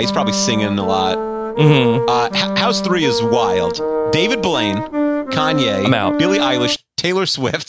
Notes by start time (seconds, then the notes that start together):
0.00 G3
0.79 A3
1.53 A#3
2.29 G3
3.00 A#3
3.76 D#3
4.51 D#4
4.92 D4
5.25 C4
6.00 D4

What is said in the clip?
He's probably singing a lot. hmm Uh, H- House Three is wild. David Blaine, Kanye, I'm out. Billie Eilish, Taylor Swift.